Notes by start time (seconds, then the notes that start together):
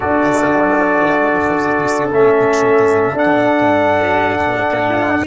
0.00 D4 F#4 A4 D5
2.11 A3 C#4 E5
3.12 D4 F#5